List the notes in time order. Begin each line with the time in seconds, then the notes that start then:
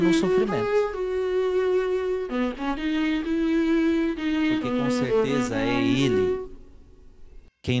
0.00 E4
0.22 F#4
0.47 G#4
0.93 F#4
2.29 B3
2.58 C#4
2.77 D#4
3.24 E4
4.17 D#4
4.61 B3
5.07 A3
5.28 B3
5.51 C#4
5.98 F#4